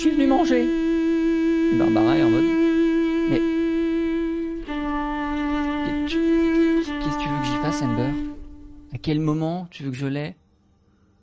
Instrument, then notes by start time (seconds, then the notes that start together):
viola
0.00 E4
4.67 D4
6.10 E4
6.85 D4